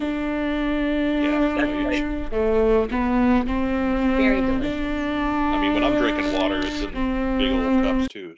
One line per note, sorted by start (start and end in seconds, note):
0.00 2.30 D4
2.31 2.88 A3
2.91 3.46 B3
3.46 4.61 C4
4.61 6.92 D4
6.93 8.08 C4